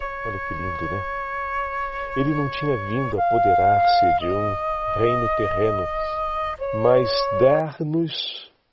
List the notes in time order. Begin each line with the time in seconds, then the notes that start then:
0.00 C#5
3.16 F5
4.20 D#5
6.58 C#5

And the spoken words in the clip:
Olha que lindo, né? Ele não tinha vindo apoderar-se de um reino terreno, mas dar-nos